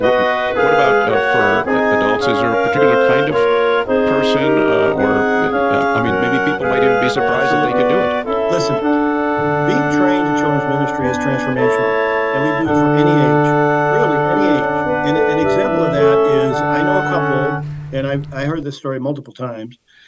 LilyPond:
<<
  \new Staff \with { instrumentName = "clarinet" } { \time 4/4 \tempo 4 = 109 dis''4 f''4 fis''4 gis''4 | f''2 cis''4 c''4 | ais'4 fis''4 f''4 fis''4 | f''4 fis''4 d''4 e''4 |
fis''1 | gis''4 a''2 fis''4~ | fis''1 | e''2 fis''2 | }
  \new Staff \with { instrumentName = "clarinet" } { \time 4/4 b'2 cis''4 gis'4~ | gis'8 ais'8 c''4 ais'4 gis'4 | g'4 gis'2 ais'4 | b'4 cis''4 b'4 a'4~ |
a'1 | b'4 cis''2 a'4~ | a'2. b'4~ | b'4 a'2. | }
  \new Staff \with { instrumentName = "trombone" } { \time 4/4 fis'4 gis'4 fis'8 e'8 dis'4 | cis'4 c'4 f'4 dis'4~ | dis'2 cis'2 | gis'4 fis'2 e'4 |
d'1~ | d'4 e'2 d'4~ | d'1~ | d'4 cis'4 d'4 cis'4 | }
  \new Staff \with { instrumentName = "tuba" } { \time 4/4 b4 ais8 gis8 ais4 c'4 | cis'4 a4 ais4 c'4 | dis'8 cis'8 c'4 cis'4 fis4 | gis4 ais4 b4 cis'4 |
d'4 d4 d'4 cis'4 | b4 a2 d4~ | d2 d'8 cis'8 b8 a8 | g8 e8 a4 d2 | }
>>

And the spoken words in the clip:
What, what about uh, for adults? Is there a particular kind of person, uh, or uh, I mean, maybe people might even be surprised Absolutely. that they could do it? Listen, being trained to children's ministry is transformational, and we do it for any age, really any age. And an example of that is I know a couple, and I've I heard this story multiple times,